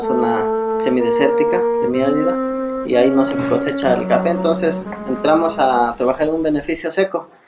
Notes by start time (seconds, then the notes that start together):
0.00 A3
0.98 A#3
1.91 C4
2.90 C#4
3.86 F#3
4.83 G#3